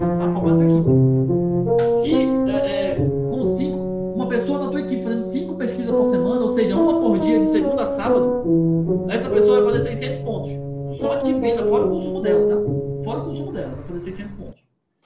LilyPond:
\new Staff \with { instrumentName = "tuba" } { \time 4/4 \tempo 4 = 142 f4 e4 c4 f4 | ais4 c'4 cis'4 cis4 | fis1~ | fis2 b2 |
e'4 dis'4 cis'4 b4 | e4 fis4 gis4 cis4~ | cis2 cis'8 c'8 ais8 gis8 | fis4 gis4 cis2 | }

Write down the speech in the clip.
Tá? Formar a tua equipe. Se é, é, com cinco, uma pessoa na tua equipe fazendo cinco pesquisas por semana, ou seja, uma por dia de segunda a sábado, essa pessoa vai fazer 600 pontos. Só de venda, fora o consumo dela, tá? Fora o consumo dela, vai fazer 600 pontos.